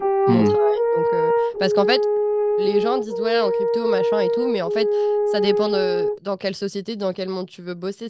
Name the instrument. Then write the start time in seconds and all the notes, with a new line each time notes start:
horn
0.00 G4
0.38 G#4
0.76 A#4
1.54 G#4
3.08 A#4
4.62 G#4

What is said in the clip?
mon Hmm, travail. Donc, parce qu'en fait, les gens disent ouais, en crypto, machin et tout, mais en fait, ça dépend de dans quelle société, dans quel monde tu veux bosser.